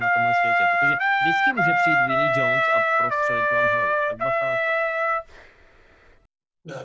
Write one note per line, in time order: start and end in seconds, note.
0.00 1.00 F5
1.00 1.52 G5
1.56 2.08 F5
2.08 3.10 E5
3.10 4.15 D5
4.19 5.24 E5